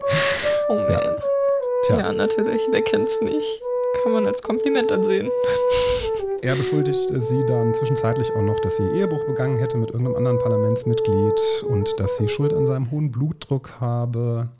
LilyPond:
\new Staff \with { instrumentName = "horn" } { \time 4/4 \tempo 4 = 150 cis''4 d''2 cis''4 | b'4 a'2.~ | a'4 b'2 a'4~ | a'4 b'2 a'8 g'8 |
fis'2 a'2~ | a'1~ | a'4 b'2 a'4~ | a'4 gis'8 a'8 b'8 gis'8 a'4 | }